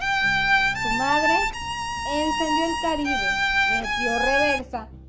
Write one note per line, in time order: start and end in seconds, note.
0.00 0.74 G5
0.74 1.51 A5
1.53 3.04 A#5
3.04 3.81 G5
3.83 4.60 G#5